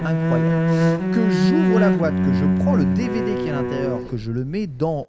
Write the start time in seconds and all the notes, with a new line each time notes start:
0.00 E3
0.98 F#3
2.01 F#2
3.02 B2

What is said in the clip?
incroyable. Que j'ouvre la boîte, que je prends le DVD qui est à l'intérieur, que je le mets dans